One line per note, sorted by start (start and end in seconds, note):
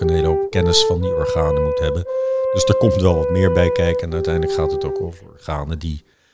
0.00 0.51 G4
0.52 1.00 A4
1.00 2.02 B4
2.05 3.06 C5
3.06 4.07 B4
4.09 5.11 G4